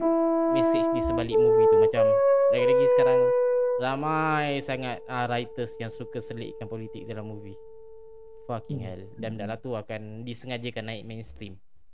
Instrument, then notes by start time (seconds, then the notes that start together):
horn
0.00 E4
1.30 A4
1.94 C#5
2.57 B4
3.87 A4